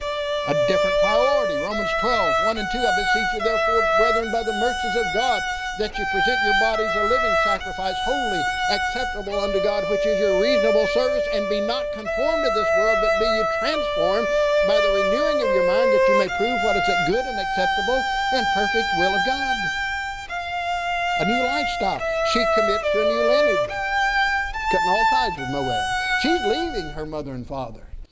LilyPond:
\new Staff \with { instrumentName = "violin" } { \time 4/4 \tempo 4 = 71 d''2 e''4 fis''4 | e''4 fis''2 g''4 | e''4 fis''2 d''4~ | d''2~ d''16 e''4.~ e''16~ |
e''16 d''2 c''4 f''8.~ | f''16 g''2.~ g''8. | f''2 e''4 d''4 | g''4 a''4 fis''2 | }